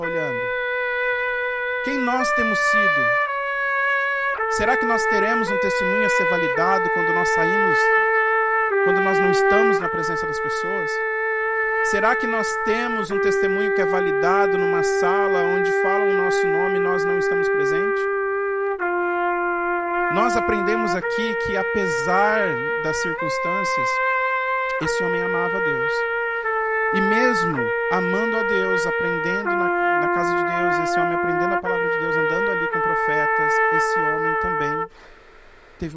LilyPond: \new Staff \with { instrumentName = "trumpet" } { \time 4/4 \tempo 4 = 55 b'2 d''4 cis''4 | a'4 b'4 a'2 | g'4 a'2. | g'1~ |
g'4~ g'16 f'2 ais'8.~ | ais'4~ ais'16 c''4. ais'4~ ais'16~ | ais'16 a'4 ais'4.~ ais'16 f'4~ | f'4 ais'4 a'2 | }